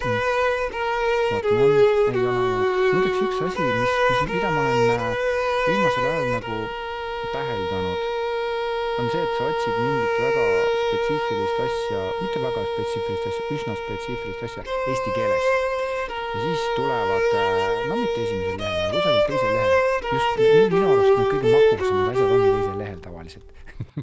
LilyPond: \new Staff \with { instrumentName = "violin" } { \time 4/4 \tempo 4 = 84 b'4 ais'4 gis'4 fis'4~ | fis'4 b'4 ais'4 b'4~ | b'4 ais'2.~ | ais'1~ |
ais'1~ | ais'8 c''2 ais'4.~ | ais'2 dis''8 d''8 c''4 | ais'8 a'8 g'4 a'8 fis'8 g'4 | }